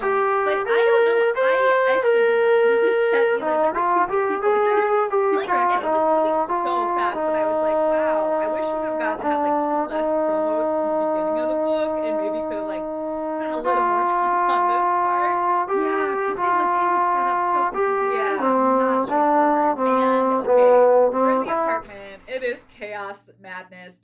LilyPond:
\new Staff \with { instrumentName = "trombone" } { \time 4/4 \tempo 4 = 88 g'4 ais'4 c''4 ais'4~ | ais'4 dis'8 f'8 g'8 gis'4 g'8 | f'8 dis'4 f'4 dis'4.~ | dis'4. d'4 dis'4.~ |
dis'1 | f'2. g'4 | f'2 g'4 c'4 | d'4 c'4 b4 c'8 e'8 | }